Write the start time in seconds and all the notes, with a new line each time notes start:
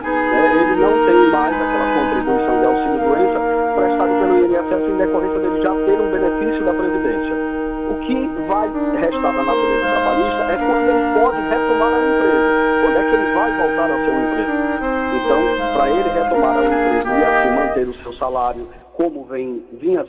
0.00 B3 D#4 G#4 G#5
0.74 A#3 A#4 A#5
1.48 G#3 B4 G#5
2.23 D#3 A#4 F#5
2.96 A#3 F5
3.72 D4
4.44 D#3 D#4 G5
8.34 D#4
8.72 D4
9.10 C4 C5
9.47 A#3
9.80 G#3 F5
10.55 A#3 D4 A#4
11.30 D#3 D#4 G5
14.09 D#4
14.46 D4
14.79 C4 C5
15.22 A#3
15.57 G#3 F5
16.30 A#3 D4 A#4
16.69 G#4
17.04 D#3 A#3 G4 D#5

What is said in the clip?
né, ele não tem mais aquela contribuição de auxílio-doença prestado pelo INSS em decorrência dele já ter um benefício da Previdência. O que vai restar da natureza trabalhista é quando ele pode retomar ao emprego, quando é que ele vai voltar ao seu emprego. Então, para ele retomar ao emprego e assim manter o seu salário como vem, vinha